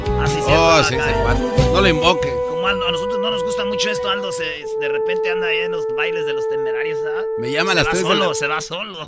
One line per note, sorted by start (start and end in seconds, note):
0.01 0.92 G#4
0.92 1.37 A#4
1.39 4.60 B4
4.60 8.72 A4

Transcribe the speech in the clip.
Así Oh, sí, cuate. No lo invoque. Como Aldo, a nosotros no nos gusta mucho esto, Aldo se, de repente anda ahí en los bailes de los temerarios, ¿sabes? Me llama a las va 3 de solo, la... se va solo.